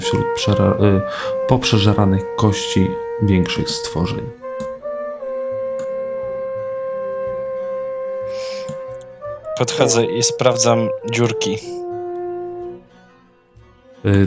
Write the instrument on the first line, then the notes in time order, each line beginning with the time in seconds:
horn
0.01 A#4
0.41 C5
0.79 D5
1.21 C5
1.60 A#4
4.40 C5
4.81 D5
5.19 C5
9.20 D5
9.43 D#5
9.63 A#4
10.41 C5
11.01 A#4
11.22 A4
11.62 F4